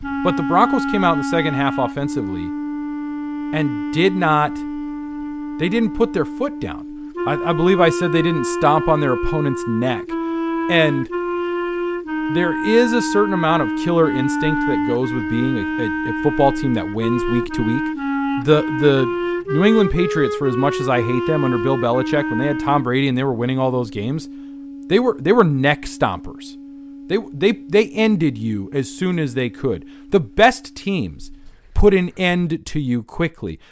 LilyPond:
\new Staff \with { instrumentName = "clarinet" } { \time 4/4 \tempo 4 = 61 cis'2 d'2~ | d'2.~ d'16 f'8.~ | f'2~ f'16 e'4 f'8.~ | f'16 dis'2 d'4 dis'8.~ |
dis'4~ dis'16 f'8 dis'8 cis'8 dis'8 f'8 g'16~ | g'16 gis'8 fis'8 f'4 dis'4 cis'8.~ | cis'1~ | cis'1 | }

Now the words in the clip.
But the Broncos came out in the second half offensively and did not they didn't put their foot down. I, I believe I said they didn't stomp on their opponent's neck. And there is a certain amount of killer instinct that goes with being a, a, a football team that wins week to week. The the New England Patriots, for as much as I hate them under Bill Belichick, when they had Tom Brady and they were winning all those games, they were they were neck stompers. They they they ended you as soon as they could. The best teams put an end to you quickly.